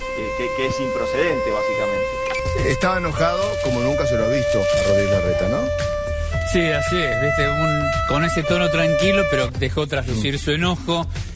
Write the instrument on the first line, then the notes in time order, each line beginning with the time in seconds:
violin
0.00 C5
3.15 D5
6.30 E5
8.43 D5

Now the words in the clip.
eh, que, es improcedente básicamente. Estaba enojado como nunca se lo ha visto a Rodríguez Larreta, ¿no? Sí, así es, viste, con ese tono tranquilo, pero dejó traslucir su enojo.